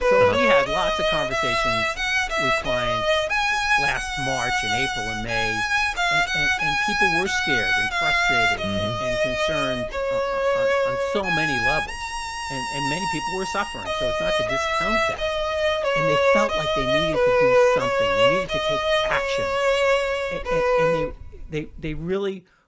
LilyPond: \new Staff \with { instrumentName = "violin" } { \time 4/4 \tempo 4 = 91 b'8 cis''8 dis''4 e''4 fis''8 e''8 | dis''4 gis''4 fis''2 | gis''4 f''8 fis''8 gis''4 fis''4 | f''4 dis''2 cis''4~ |
cis''4 gis''4 ais''2~ | ais''4 dis''4 e''4 dis''4 | cis''4 dis''4 b'4 cis''4 | dis''4 cis''2 b'4 | }